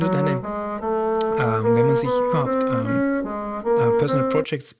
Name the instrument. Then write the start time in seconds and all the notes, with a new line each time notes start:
bassoon
0.00 F#3
0.43 G#3
0.80 A3
1.62 A#3
2.03 B3
2.43 C4
2.83 C#4
3.23 G#3
3.63 A#3
4.07 C4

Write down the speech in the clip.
du deine, ähm, wenn man sich überhaupt ähm, äh, Personal Projects